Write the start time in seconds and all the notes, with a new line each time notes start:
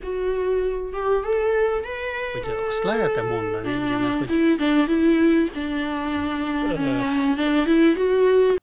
0.02 F#4
0.93 G4
1.23 A4
1.84 B4
2.43 A4
3.64 D4
4.29 E4
4.58 D4
4.87 E4
5.54 D4
6.75 C#4
7.36 D4
7.66 E4
7.95 F#4